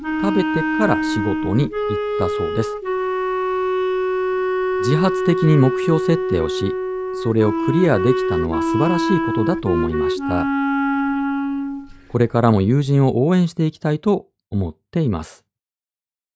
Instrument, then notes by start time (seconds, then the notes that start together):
clarinet
0.00 D#4
1.68 G#4
2.81 F#4
7.35 E4
7.90 F#4
8.48 E4
9.62 F4
9.89 F#4
10.16 C#4